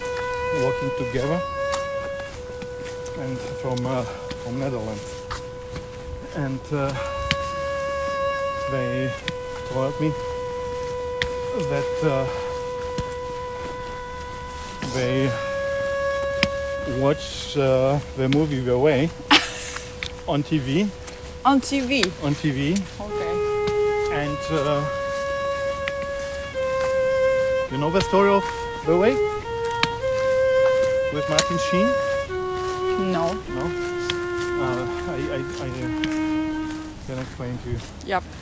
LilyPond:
\new Staff \with { instrumentName = "violin" } { \time 4/4 \tempo 4 = 52 b'4 cis''4 b'2~ | b'2 cis''2 | b'1~ | b'4 cis''2 b'4~ |
b'1 | gis'4 cis''2 c''4 | ais'4 gis'8 ais'8 c''4 cis''4 | fis'4 f'2 dis'4 | }